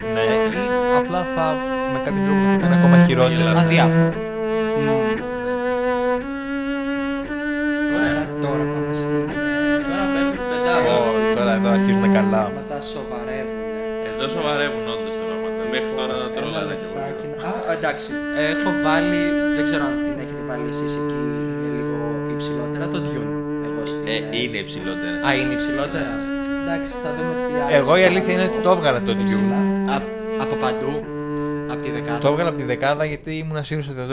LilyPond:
\new Staff \with { instrumentName = "cello" } { \time 4/4 \tempo 4 = 58 a8 b8 c'4 g8 f8 e4 | a4 b4 cis'4 d'4 | d4 d'8 cis'8 b8 a8 g4 | a1~ |
a4. d'2 d8~ | d1 | d'4 cis'4 b4 a4 | g4 a4 d2 | }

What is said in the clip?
Ναι, του ή Matrix, ναι. απλά θα με κάποιον τρόπο θα το κάνει ακόμα χειρότερο. γελάσουμε. ναι. Αδιάφορο. Μμμ. Ναι, ναι. Ωραία. Άρα τώρα πάμε στην. ε, Τώρα μπαίνουμε στην πέμπτη, πεντάδα. Ω, τώρα εδώ λοιπόν, αρχίζουν τώρα καλά. Τα πράγματα σοβαρεύουν. Εδώ σοβαρεύουν όντως τα πράγματα. Μέχρι Λοιπόν, τώρα τρολάρα κι εγώ λεπτάκι λίγο. να- Α, εντάξει. Έχω βάλει. Δεν ξέρω αν την έχετε βάλει εσείς εκεί. Είναι λίγο υψηλότερα. Το Dune. Εγώ στην. Ε, ε, είναι υψηλότερα. Α, είναι υψηλότερα. Ναι, ναι. Εντάξει, θα δούμε τι άλλο. Εγώ η θα αλήθεια είναι βάλω ότι το εγώ. έβγαλα το Πιο Dune. ψηλά. Α, από παντού. Από τη δεκάδα. Το έβγαλα από τη δεκάδα γιατί ήμουν σίγουρος ότι δεν το